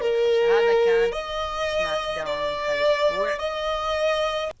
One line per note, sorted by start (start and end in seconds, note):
0.00 1.12 A#4
1.12 2.25 D#5
2.25 3.39 D5
3.39 4.51 D#5